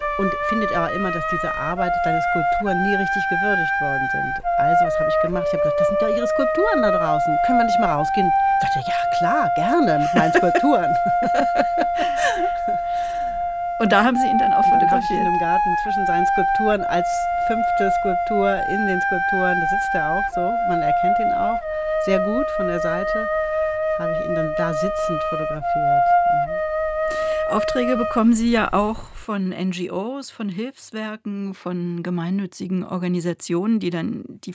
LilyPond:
\new Staff \with { instrumentName = "flute" } { \time 4/4 \tempo 4 = 68 d''4 dis''4 f''4 g''4~ | g''4 f''8 dis''8 d''4 dis''4 | f''4 g''4 f''2~ | f''1 |
g''4 gis''4 g''4 f''4~ | f''4 g''2 f''4~ | f''8 dis''2.~ dis''8~ | dis''4 f''4 dis''2 | }